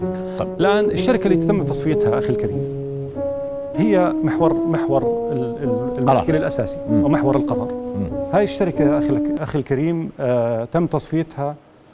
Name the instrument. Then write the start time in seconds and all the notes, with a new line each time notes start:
tuba
0.00 F#3
0.59 G#3
0.95 F#3
1.26 E3
1.57 C#3
1.88 G#3
2.51 C#3
3.15 C#4
3.74 D#4
4.38 E4
5.00 A#3
5.64 B3
6.26 C#4
6.88 D4
7.47 B3
8.10 C#4
8.75 D4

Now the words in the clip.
طيب الآن الشركة اللي تم تصفيتها أخي الكريم هي محور محور المشكلة الاساسي مم. ومحور القرار. مم. هاي الشركة أخي أخي الكريم آه تم تصفيتها